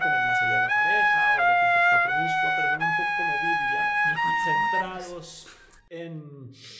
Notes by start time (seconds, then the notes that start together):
0.00 F#5
0.68 G#5
1.38 F5
2.07 F#5
2.79 G#5
4.15 A#5